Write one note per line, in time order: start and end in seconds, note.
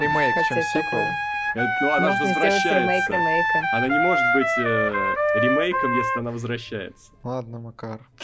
0.00 0.50 A5
0.50 1.54 G#5
1.57 2.06 F#5
2.06 3.10 G5
3.11 3.62 A5
3.62 3.88 G5
3.89 4.40 F5
4.40 4.64 E5
4.64 4.90 D5
4.93 5.16 C5
5.16 5.67 D5
5.71 6.23 C5